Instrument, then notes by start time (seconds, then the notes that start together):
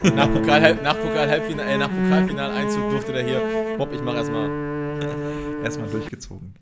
cello
0.02 A2
0.76 A3
1.52 G#3
1.90 F#3
2.29 G#3
3.02 A3
3.78 D3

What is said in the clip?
Nach, Pokal, nach, Pokal äh, nach Pokalfinaleinzug durfte der hier, Bob, ich mache erstmal. Erstmal durchgezogen.